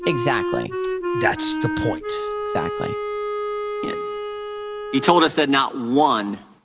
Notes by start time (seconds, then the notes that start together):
0.00 F4
0.68 F#4
1.00 F4
1.32 D#4
2.00 G#4